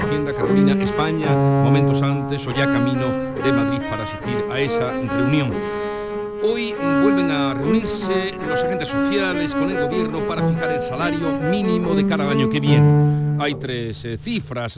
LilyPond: \new Staff \with { instrumentName = "double bass" } { \time 4/4 \tempo 4 = 142 gis4 g4 gis4 cis4~ | cis2 cis'4 c'4 | cis'4 dis'4 gis4 ais8 c'8 | cis'4 gis2. |
cis'2 a8 gis8 fis4 | b4 cis'4 d'8 cis'8 b8 a8 | gis8 e8 b4 d'8 cis'8 b8 a8 | g4 a4 d2 | }